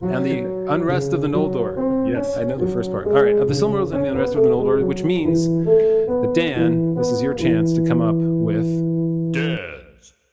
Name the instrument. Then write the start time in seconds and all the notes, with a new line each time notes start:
tuba
0.01 F#3
0.87 C#3
1.33 F#3
1.76 C4
2.15 C#4
2.60 F#3
3.04 G#3
3.48 C#3
3.92 C#4
4.14 B3
4.34 A3
4.58 G#3
4.79 F#3
5.24 E3
5.65 A3
6.07 B3
6.55 E3
6.95 B3
7.39 E3